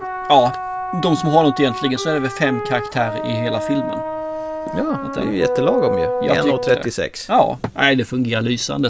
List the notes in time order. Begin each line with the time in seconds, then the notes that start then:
0.00 F#4
1.95 G4
2.42 G#4
2.95 D#4
4.87 C#4
5.36 B3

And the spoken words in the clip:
ja, de som har något egentligen så är det väl fem karaktärer i hela filmen. Ja, det är ju jättelagom ju Jag tyckte det. 1.36 Ja, nej det fungerar lysande.